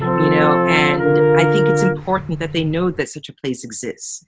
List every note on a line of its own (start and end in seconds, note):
0.00 0.98 F3
0.00 1.00 C4
0.00 2.01 F4
0.00 0.98 A4
0.98 1.97 D3
0.98 1.98 A#3
0.98 1.97 A#4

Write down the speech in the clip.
you know, and I think it's important that they know that such a place exists,